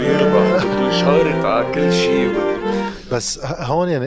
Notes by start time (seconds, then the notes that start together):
0.00 F#3 A3 A4 D5
0.32 C5
0.59 G3 D4 G4 A#4
0.88 F3
1.18 E3 C4
1.48 C3
1.73 F3 F4 A4
2.08 G3
2.30 A#3 D4 G4
2.60 G3 A#3 A4
2.77 A#4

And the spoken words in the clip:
يربح وبده يشارط على كل شيء وبده بس هون يعني